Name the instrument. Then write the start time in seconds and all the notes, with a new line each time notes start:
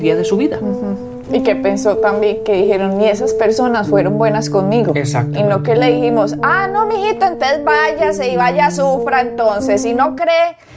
tuba
0.00 A3
0.62 B3
1.28 C4
1.92 A3
2.57 G3
3.18 A3
3.84 D3
5.74 D4
6.38 A#3
7.64 A3
7.99 G3
8.30 F3
8.93 A#3
9.59 C4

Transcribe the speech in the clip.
días de su vida. Y que pensó también que dijeron, ni esas personas fueron buenas conmigo. Exacto. Y no que le dijimos, ah, no, mijito, entonces váyase y vaya, sufra entonces. Si no cree,